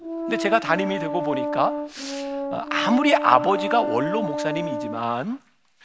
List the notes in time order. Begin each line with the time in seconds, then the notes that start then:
0.00 E4
0.61 D4
1.96 C#4
2.61 D4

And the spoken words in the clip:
근데 제가 담임이 되고 보니까 어, 아무리 아버지가 원로 목사님이지만